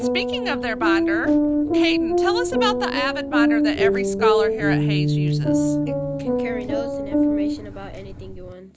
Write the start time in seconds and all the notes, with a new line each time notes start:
0.00 B3
0.81 E4
1.25 D4
1.70 E4
2.09 F4
2.52 B3
2.93 C#4
3.31 D4
3.78 G3
4.19 A3
4.60 D3
5.44 D4
5.85 C#4
6.26 B3
6.68 C#4
7.11 D4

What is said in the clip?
speaking of their binder, Caden, tell us about the Avid binder that every scholar here at Hayes uses. It can carry notes and information about anything you want